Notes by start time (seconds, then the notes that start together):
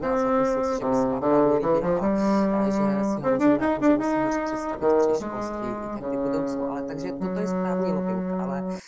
0.01 C4
0.80 C3
1.20 D3
1.61 E3
1.81 F3
2.00 G3
3.23 C4
3.39 D4
3.59 D#4
3.80 D4
3.98 D#4
4.79 D#3
5.19 G#3
5.99 C#3
7.19 F#3